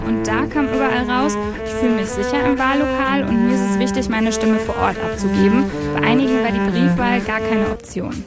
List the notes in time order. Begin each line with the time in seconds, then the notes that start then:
0.00 A2
0.54 A3
1.01 G#3
1.57 A3
2.08 B3
2.57 C4
3.07 G3
4.15 A3
4.66 A#3
4.93 A3
5.17 G3
5.71 D3
6.22 A3
6.47 G3
6.71 F3
6.99 G3
7.24 A3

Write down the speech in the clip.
Und da kam überall raus, ich fühle mich sicher im Wahllokal und mir ist es wichtig, meine Stimme vor Ort abzugeben. Bei einigen war die Briefwahl gar keine Option.